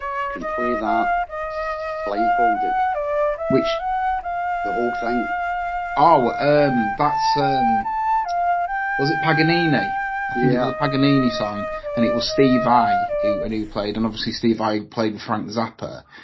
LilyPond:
\new Staff \with { instrumentName = "flute" } { \time 4/4 \tempo 4 = 142 cis''4 dis''4 f''4 dis''4~ | dis''4 f''4 fis''4 d''4 | e''4 fis''4 f''2~ | f''2.~ f''8 g''8~ |
g''8 a''4 g''4 a''4 f''8~ | f''8 g''2.~ g''8~ | g''4 dis''2. | d''4 dis''4 f''4 d''4 | }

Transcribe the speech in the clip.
can play that blindfolded. Which The whole thing. oh um that's um was it Paganini? I think it was a Paganini song and it was Steve Vai who and who played and obviously Steve Vai played with Frank Zappa